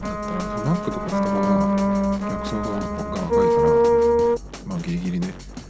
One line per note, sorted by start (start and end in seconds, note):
0.01 1.10 G#3
1.10 2.19 G3
2.20 3.28 G#3
3.28 4.37 A#3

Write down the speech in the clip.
たらそのマックとかスタバは客層が若いからまあギリギリね